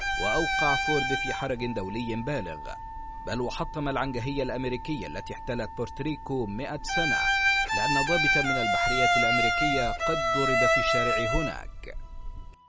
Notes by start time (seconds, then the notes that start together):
0.00 G5
1.51 A5
6.88 G5
7.68 A5
8.07 G5
8.44 F5
9.99 E5